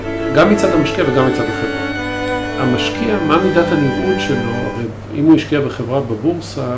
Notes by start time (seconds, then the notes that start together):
0.00 C#4 E4 A4 E5
0.97 D4 F#5
1.49 C#4
1.95 B3 B4
2.45 A3
2.91 G3 G5